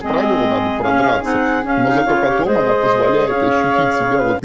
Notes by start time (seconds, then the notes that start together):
0.00 G#3 C4 G#4 D#5
0.81 C#4 F5
1.21 C4 D#4 F#5
1.62 C#4 F5
1.86 D#4
2.04 C#3 F4 C#5
2.26 G4
2.43 G#3 G#4 C5 D#5
3.27 C#4 C#5 F5
3.98 C#3
4.18 B4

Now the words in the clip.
правила надо продраться, но зато потом она позволяет ощутить себя вот